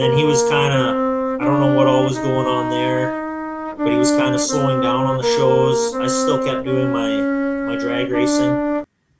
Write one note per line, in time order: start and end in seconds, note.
0.00 0.70 A#3
0.70 1.39 C4
1.39 2.11 D4
2.13 3.76 D#4
3.77 4.48 D4
4.48 5.20 C4
5.20 5.91 A#3
5.91 6.63 C4
6.64 8.09 C#4
8.11 8.84 D4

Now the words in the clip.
then he was kind of, I don't know what all was going on there, but he was kind of slowing down on the shows. I still kept doing my my drag racing,